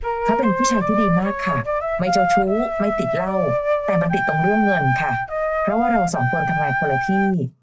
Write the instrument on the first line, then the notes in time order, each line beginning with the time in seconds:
flute
0.02 A#4
0.42 C5
0.81 D5
1.23 C#5
1.64 D5
1.80 E5
2.05 F5
2.46 E5
3.27 D5
4.09 G5
5.28 D#5
5.69 F5
6.14 G5